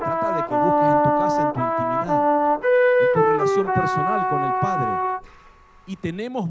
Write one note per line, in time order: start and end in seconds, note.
0.00 0.50 E4
0.50 1.54 D4
1.56 2.07 E4
2.07 2.59 D4
2.63 3.15 B4
3.15 3.38 A4
3.38 3.64 G4
3.66 5.23 F#4